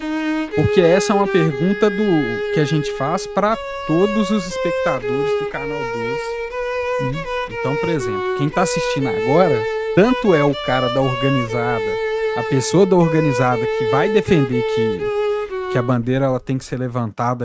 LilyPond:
\new Staff \with { instrumentName = "violin" } { \time 4/4 \tempo 4 = 120 dis'4 gis'4. g'8 gis'4~ | gis'2. cis''4~ | cis''4 c''4 gis'4 ais'4~ | ais'4 b'4~ b'16 cis''16 b'8 ais'4 |
fis'4 b'4 a'2 | b'8 cis''8 d''4 cis''4 a'4~ | a'2 b'4 a'4~ | a'8 gis'8 a'4 gis'4 fis'4 | }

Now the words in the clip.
Porque essa é uma pergunta do que a gente faz para todos os espectadores do canal 12. Uhum. Então, por exemplo, quem está assistindo agora, tanto é o cara da organizada, a pessoa da organizada que vai defender que, que a bandeira ela tem que ser levantada